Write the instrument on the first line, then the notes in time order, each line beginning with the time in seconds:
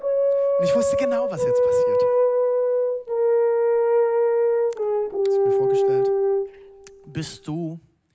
horn
0.00 C#5
1.36 B4
3.07 A#4
4.76 G#4
5.13 G4